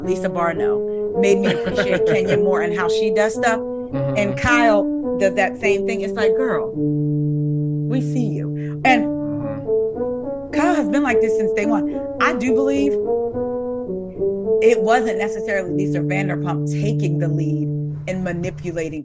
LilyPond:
\new Staff \with { instrumentName = "tuba" } { \time 4/4 \tempo 4 = 107 fis4 gis4 ais4 b8 a8 | gis4 a4 b4 cis'4 | d'4 b4 g4 a4 | d2.~ d8. d'16~ |
d'8. cis'8 a8 b8 cis'8 d'4 a16~ | a8. d'8 cis'8 b8 a8 gis8 ais8 b16~ | b8. fis8 g8 a2~ a16 | d1 | }